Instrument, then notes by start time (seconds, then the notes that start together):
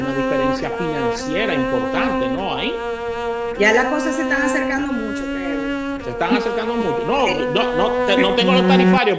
cello
0.00 C4
0.59 A#3
1.19 C4
2.38 A#3
3.56 C4
4.80 C#4
6.00 A#3
7.20 B3
8.39 F#3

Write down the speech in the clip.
una diferencia financiera importante, ¿no? Ahí. Ya las cosas se están acercando mucho, créeme. Se están acercando mucho. No, no, no, no tengo los tarifarios,